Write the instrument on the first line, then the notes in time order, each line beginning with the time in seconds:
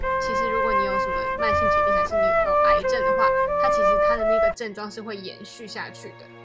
flute
0.02 C5
1.38 D5
2.10 E5
2.45 D5
2.83 C5
3.47 D5
4.17 E5